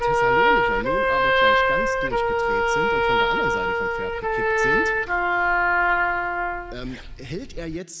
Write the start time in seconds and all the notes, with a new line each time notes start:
0.00 A#4
0.84 C5
2.11 A#4
4.22 A4
5.07 F4